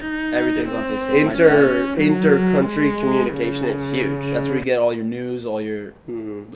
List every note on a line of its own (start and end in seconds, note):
0.00 0.65 D#4
0.65 1.31 C4
1.32 1.97 C#4
1.97 2.63 F#3
2.63 3.28 G#3
3.31 4.62 C#3